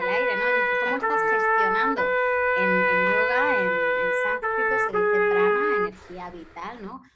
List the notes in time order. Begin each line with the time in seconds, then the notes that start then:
0.00 B4
1.01 A4
1.96 B4
4.42 A4
4.93 G#4